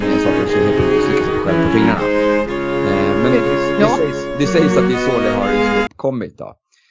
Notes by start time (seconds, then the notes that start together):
0.00 G#2 C4 D#4 G#4
0.24 A#2 C#4
0.46 C3 D#4 G#4
0.75 F#4
0.98 C#3
1.23 D#3
1.45 E3 C#4 E4
1.71 F#3 A#4
1.95 G#3 D#4 C5
2.45 C#3 F4 C#5
4.42 F#3 A#3 F#4
4.90 B3 D#5
5.17 A#3
5.41 G#3 G#4 F5